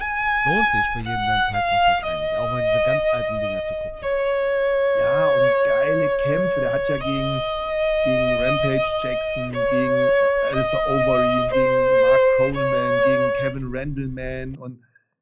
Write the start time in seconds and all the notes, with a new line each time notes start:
0.00 G#5
1.05 F#5
1.53 F5
2.02 D#5
4.02 C#5
7.00 D#5
9.53 C#5
10.52 D#5
11.51 C5
12.54 C#5